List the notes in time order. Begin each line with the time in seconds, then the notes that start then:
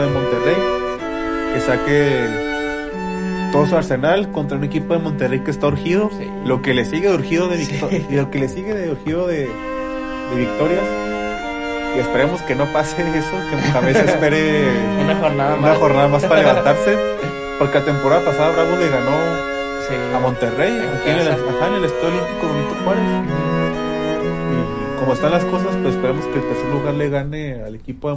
0.00 B3 F#4 B4 D5
0.98 C#4 E4 A4 E5
1.91 D4 F#5
2.92 F#3 A5
3.86 G3 B4 G5
9.43 C4 D#4 C5
10.41 G#3 F5
11.39 A#3 D4 A#4
12.33 D#3 D#4 G5
14.28 G3 D#5
15.23 G#3 G#4 C5
16.22 G#4 C5 D#5
17.16 C#4 C#5 F5
19.86 B3
20.33 A#3 F#4 F#5
21.29 B3 B4 D#5
21.80 A#3
22.26 G#3 B3
22.75 F#3 A#4
23.25 E3 G#4 C#5
23.73 D#3 D#5
24.21 E3 C#5
24.71 C#3
25.16 F#3 A#3 F#4
26.12 B2 D#4 B4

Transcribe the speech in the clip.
de Monterrey. Que saque todo su arsenal contra un equipo de Monterrey que está urgido. Sí. Lo que le sigue de urgido de victo- Sí. y lo que le sigue de urgido de, de victorias. Y esperemos que no pase eso, que Mohamed se espere Una jornada una más. jornada más para levantarse. Porque la temporada pasada Bravos le ganó Sí. a Monterrey, En aquí en el, ajá, en el Estadio Olímpico Bonito Juárez. Y como están las cosas, pues esperemos que el tercer lugar le gane al equipo de